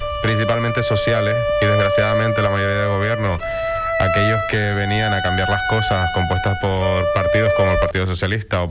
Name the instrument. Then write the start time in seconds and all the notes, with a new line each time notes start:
violin
0.00 D5
3.40 E5
4.53 F#5
6.80 D5